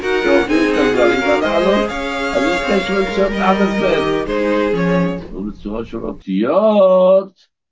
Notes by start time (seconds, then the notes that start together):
0.00 D#4 F#4 A#4 F#5
0.22 C#4 F4
0.46 C4 D#4 G#4 G#5
0.73 F#5
0.93 C#4 F4 F5
1.19 F#4 A#4
1.41 G#3 G#4 C5 D#5
1.88 C#4 C#5 F5
2.62 C4
2.82 A#3 A#4
3.08 G#3
3.31 G3 A#4 D#5
3.78 D#3 G4
4.25 G#3 D#4 G#4 C5
4.71 F3 C#4 C#5